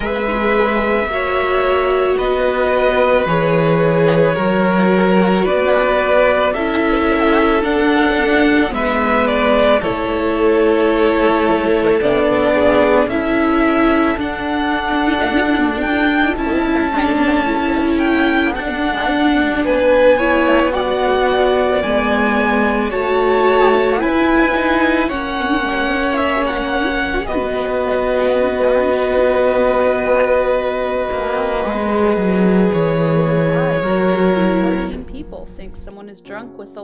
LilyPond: <<
  \new Staff \with { instrumentName = "violin" } { \time 4/4 \tempo 4 = 55 e''2 dis''4 cis''4~ | cis''4 d''4 e''4 fis''4 | e''8 d''8 cis''2 d''4 | e''4 fis''4. g''8 a''4~ |
a''8 g''8 fis''4 gis''4 fis''4 | gis''4 a''4 gis''4 fis''4 | e''16 fis''8. dis''2.~ | dis''2 cis''2 | }
  \new Staff \with { instrumentName = "violin" } { \time 4/4 b'4 cis''4 b'2 | ais'4 b'4 a'2 | b'4 a'2~ a'8 gis'8 | a'1~ |
a'2 b'8 cis''8 d''4~ | d''4 cis''4 b'4 cis''4~ | cis''4 b'2.~ | b'2. ais'4 | }
  \new Staff \with { instrumentName = "viola" } { \time 4/4 gis'4 fis'2 gis'4 | fis'2 e'4 d'4 | b4 e'2 d'4 | e'4 d'2 e'8 d'8 |
e'4 d'4. e'8 fis'4 | b4 fis'4 e'8 dis'8 cis'4~ | cis'4 fis'2.~ | fis'4 gis'2 fis'8 e'8 | }
  \new Staff \with { instrumentName = "cello" } { \time 4/4 gis4 ais4 b4 e4 | fis4 b4 cis'4 d'4 | gis4 a2 b4 | cis'4 d'2 cis'4~ |
cis'4 d'4 b2 | gis4 a4 e'4 ais4~ | ais4 b2.~ | b8 ais8 gis8 fis8 e4 fis4 | }
>>